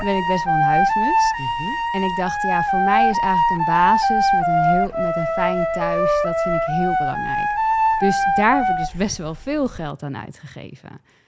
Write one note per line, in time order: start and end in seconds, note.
0.00 0.44 A#5
0.45 0.88 G5
0.88 1.33 A5
1.33 2.22 A#5
2.23 2.67 G#5
2.67 3.12 G5
3.12 3.57 A#5
3.58 4.01 A5
4.01 4.41 G5
4.41 4.85 F5
4.91 5.80 E5
5.80 6.24 D5
6.24 6.67 E5
6.67 7.12 F#5
7.12 7.56 G#5
7.56 8.00 A5
8.00 8.44 G5
8.46 8.90 F#5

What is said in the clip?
ben ik best wel een huismus. Mhm. En ik dacht, ja, voor mij is eigenlijk een basis met een, heel, met een fijn thuis, dat vind ik heel belangrijk. Dus daar heb ik dus best wel veel geld aan uitgegeven.